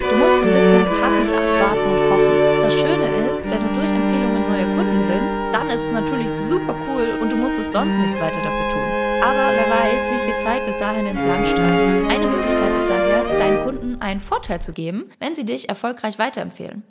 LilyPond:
<<
  \new Staff \with { instrumentName = "violin" } { \time 4/4 \tempo 4 = 140 d''2. cis''4 | d''1 | g''1~ | g''1~ |
g''2 ais''4 gis''4~ | gis''1~ | gis''2 f''2 | dis''2 d''4 dis''4 | }
  \new Staff \with { instrumentName = "violin" } { \time 4/4 b'4 a'4 b'4 a'4~ | a'1 | ais'1~ | ais'1~ |
ais'2. c''4~ | c''1~ | c''2 gis'2~ | gis'8. fis'16 f'2 g'4 | }
  \new Staff \with { instrumentName = "viola" } { \time 4/4 fis'2 e'2 | fis'1 | d'1~ | d'4 dis'2.~ |
dis'1~ | dis'1~ | dis'2 cis'2~ | cis'8 c'4. ais2 | }
  \new Staff \with { instrumentName = "cello" } { \time 4/4 b4 fis4 gis4 a4 | d1 | g1~ | g4 dis2. |
dis'2 g4 gis4~ | gis1~ | gis2 cis8 dis8 f8 fis8 | gis4 a4 ais4 dis4 | }
>>